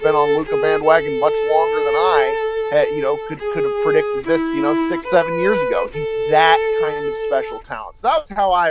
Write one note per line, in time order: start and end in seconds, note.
0.00 0.42 A4
0.46 0.83 G#4
0.83 3.36 A4
3.39 4.24 G#4
4.25 5.03 E4
5.03 5.88 B4
5.93 7.62 A4